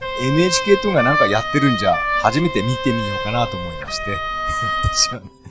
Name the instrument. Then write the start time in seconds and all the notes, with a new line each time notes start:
oboe
0.01 C5
0.97 D5
1.28 D#5
1.92 D5
2.23 C5
3.87 D#5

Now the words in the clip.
NHK 党がなんかやってるんじゃ、初めて見てみようかなと思いまして、私はね、